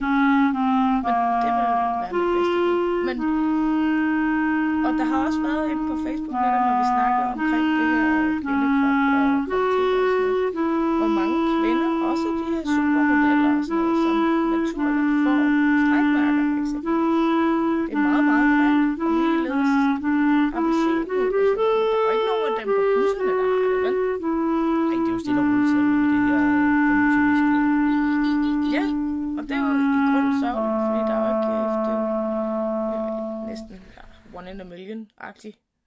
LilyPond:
\new Staff \with { instrumentName = "clarinet" } { \time 4/4 \tempo 4 = 57 cis'8 c'8 ais4 f'4 dis'4~ | dis'2 b4 dis'4 | cis'4 fis'4 e'2 | d'4 e'4 d'2 |
e'4 d'4 e'8 cis'8 d'8 e'8 | fis'16 g'16 a'4 g'8 fis'4 e'4 | d'1 | cis'4 a2. | }